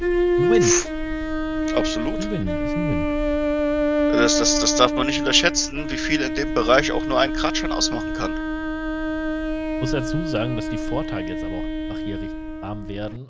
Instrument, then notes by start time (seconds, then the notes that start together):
viola
0.00 F4
0.83 D#4
2.45 D4
5.76 D#4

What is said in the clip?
Ein Win. Absolut. Ein Win, ist ein Win. Das, das, das darf man nicht unterschätzen, wie viel in dem Bereich auch nur ein Grad schon ausmachen kann. muss dazu sagen, dass die Vortage jetzt aber auch einfach hier richtig warm werden.